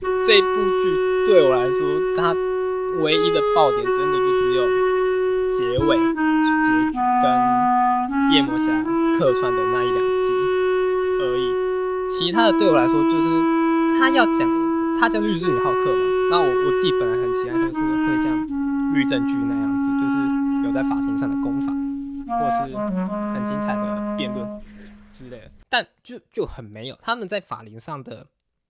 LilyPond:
\new Staff \with { instrumentName = "clarinet" } { \time 4/4 \tempo 4 = 78 fis'1 | gis'4 fis'2~ fis'8 e'8 | dis'4 b4. cis'8 dis'8 e'8 | fis'1 |
e'1 | fis'2~ fis'8. e'16 dis'4 | cis'1~ | cis'4 ais8 gis16 fis16 gis2 | }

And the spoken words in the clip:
这部剧对我来说，它唯一的爆点真的就只有结尾结局跟夜魔侠客串的那一两集。而已，其他的对我来说就是他要讲，他叫律师女浩克嘛。那我我自己本来很期待，他们是会像律政剧那样子，就是有在法庭上的攻防，或是很精彩的辩论之类的。但就就很没有，他们在法庭上的